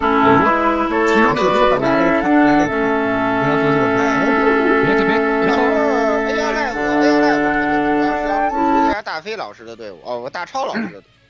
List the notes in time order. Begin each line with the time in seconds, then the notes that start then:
0.00 A3 C#4 E4 A4
0.41 G#3 E4 B4
0.89 A3 A4 C#5
1.34 B3 F#4 B4 D5
1.79 C#4 E4 A4 E5
2.21 D4 F#5
2.67 A3 C#4 E5
6.72 D3 D4 F#5
8.07 D4
8.27 G5
8.49 C#4 E4 A5